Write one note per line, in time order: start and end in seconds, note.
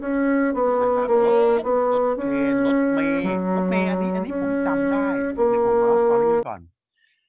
0.00 0.54 C#4
0.54 1.07 B3
1.07 1.60 A#3
1.63 2.16 B3
2.16 3.23 C#4
3.23 4.27 F#3
4.27 5.34 C#4
5.37 6.43 A#3